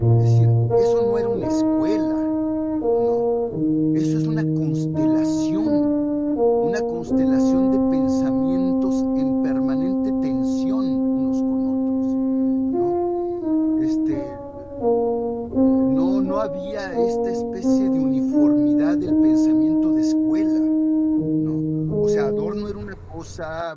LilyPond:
\new Staff \with { instrumentName = "tuba" } { \time 4/4 \tempo 4 = 85 ais,4 ais4 dis'2 | ais4 dis2 dis'4 | d'4 ais4 c'2~ | c'1~ |
c'2 f'4 dis'4 | cis'4 ais4 c'4 cis'4 | ais4 c'4 d'4 dis'4~ | dis'2 dis4 gis4 | }